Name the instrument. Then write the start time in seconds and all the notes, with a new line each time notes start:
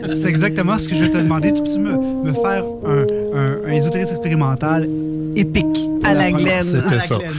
tuba
0.00 D#3
0.90 D#4
1.41 D4
1.88 C4
2.34 A#3
2.82 G#3
3.68 A#3
4.62 D#3
5.54 D#4
6.03 D4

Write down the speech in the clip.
c'est exactement ce que je vais te demander. Tu peux me, faire un, un, un expérimental épique? À la. À C'était ça.